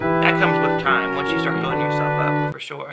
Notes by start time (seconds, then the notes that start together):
0.00 E3 E4 G4 B4
0.42 D4
0.82 F#3 C#4 F#4 A#4
1.27 E3
1.69 D3 D4 B4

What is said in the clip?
that comes with time. Once you start Mhm. building yourself up, for sure.